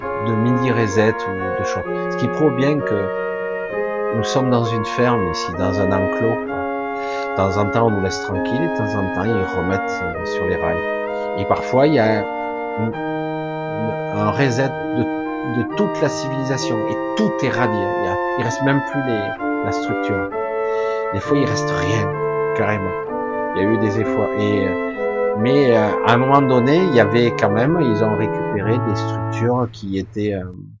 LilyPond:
<<
  \new Staff \with { instrumentName = "trumpet" } { \time 4/4 \tempo 4 = 65 cis''2. dis''4~ | dis''4 cis''4 dis''4 f''4~ | f''8 fis''8 gis''4 fis''8 f''8 dis''4 | f''2 g''2~ |
g''4 ais''2 a''4~ | a''8 g''8 f''4 e''4 d''4 | c''4 d''4 e''4. d''8 | c''4 b'8 c''16 d''16 b'4 a'4 | }
  \new Staff \with { instrumentName = "horn" } { \time 4/4 gis'4 ais'8 c''8 cis''2 | c''4 ais'4 gis'2~ | gis'2 ais'4 b'4~ | b'4 ais'2.~ |
ais'4 dis''4 c''2 | e''4 a'8 b'8 cis''4 a'4~ | a'4. g'4 a'8 b'4~ | b'8 a'4 gis'16 fis'16 gis'4 e'4 | }
  \new Staff \with { instrumentName = "trombone" } { \time 4/4 f'4. fis'8 gis'4 ais'4 | gis'8 fis'8 f'4 dis'4 cis'4~ | cis'4 dis'4 cis'4 dis'4~ | dis'4 d'4 dis'2~ |
dis'8 f'8 g'2 f'4 | e'4 f'8 g'8 a'4 f'4 | e'4 d'4 c'4 b4 | c'8 e'8 f'8 b8 e'8 d'8 cis'4 | }
  \new Staff \with { instrumentName = "tuba" } { \time 4/4 cis'8 c'8 ais4 f4 fis4 | gis4 ais4 c'4 cis'4~ | cis'4 c'4 ais4 gis4~ | gis4 ais4 dis2 |
dis'4 dis4 e'4 f'4 | cis'4 d'4 a4 d4 | a4 b4 c'4 gis4 | a4 d4 e4 a,4 | }
>>